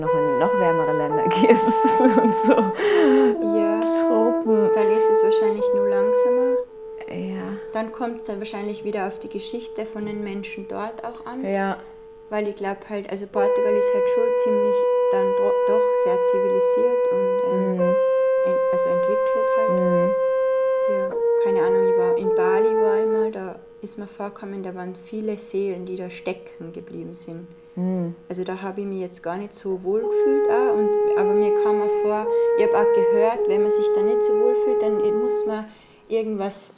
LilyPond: \new Staff \with { instrumentName = "horn" } { \time 4/4 \tempo 4 = 54 b'4 a'4. gis'8 e'4 | a'4 b'4 a'2~ | a'1 | b'1 |
c''2. ais'4 | a'4 ais'2.~ | ais'2. gis'4~ | gis'4 ais'4 gis'2 | }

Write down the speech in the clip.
noch in noch wärmere Länder gehst und so Ja, Tropen. dann ist es wahrscheinlich nur langsamer. Ja, Dann kommt es dann wahrscheinlich wieder auf die Geschichte von den Menschen dort auch an. ja, Weil ich glaube halt, also Portugal ist halt schon ziemlich dann doch sehr zivilisiert und ähm, en also entwickelt halt. mhm. Ja, keine Ahnung, ich war in Bali war einmal, da ist mir vorgekommen, da waren viele Seelen, die da stecken geblieben sind. Mhm. Also da habe ich mich jetzt gar nicht so wohl gefühlt, auch, und, aber mir kam auch vor, ich habe auch gehört, wenn man sich da nicht so wohl fühlt, dann muss man irgendwas